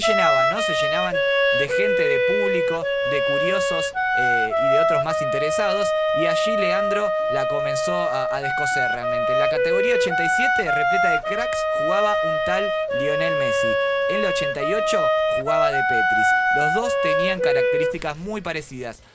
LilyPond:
\new Staff \with { instrumentName = "clarinet" } { \time 4/4 \tempo 4 = 107 e''4 dis''4 cis''4 b'4~ | b'4 cis''2 fis''4 | e''4 dis''2.~ | dis''2. fis''4 |
dis''4 b'4 fis''4 f''4 | dis''2. cis''4~ | cis''2 dis''4. e''8 | fis''2 cis''4 b'4 | }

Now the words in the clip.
llenaban, ¿no? Se llenaban de gente, de público, de curiosos eh, y de otros más interesados. Y allí Leandro la comenzó a, descoser realmente. En la categoría 87, repleta de cracks, jugaba un tal Lionel Messi. En el 88 jugaba de Petris. Los dos tenían características muy parecidas.